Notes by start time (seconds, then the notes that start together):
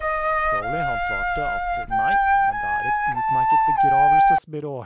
0.00 D#5
0.61 F5
1.89 G5
2.51 G#5
3.14 A5
3.76 G5